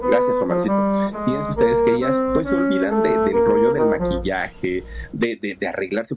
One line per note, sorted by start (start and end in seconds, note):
0.00 0.44 B3
0.48 0.66 F3
0.66 1.10 G3
1.12 1.55 G#3
1.55 1.99 A#3
2.00 2.43 C4
2.43 2.87 C#4
2.89 3.31 A3
3.31 3.75 A#3
3.76 3.98 D#3
3.98 4.20 F3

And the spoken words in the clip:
gracias Omarcito. Fíjense ustedes que ellas pues se olvidan del rollo del maquillaje, de, de, de arreglarse,